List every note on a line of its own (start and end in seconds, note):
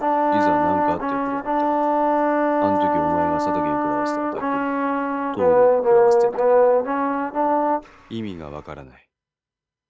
0.00 0.98 D4
1.00 1.44 C#4
1.44 4.37 D4
4.40 5.37 C#4
5.37 5.82 B3
5.82 6.31 A#3
6.36 6.84 B3
6.84 7.33 C#4
7.33 7.82 D4